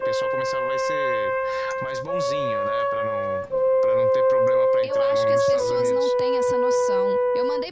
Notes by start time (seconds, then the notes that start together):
0.00 C5
2.06 C#5
3.50 C5
4.88 C#5
5.58 B4